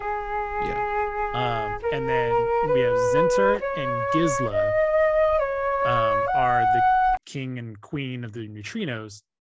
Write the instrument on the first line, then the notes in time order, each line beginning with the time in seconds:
flute
0.00 G#4
1.82 A#4
2.67 B4
3.60 C#5
4.50 D#5
5.39 C#5
6.27 F#5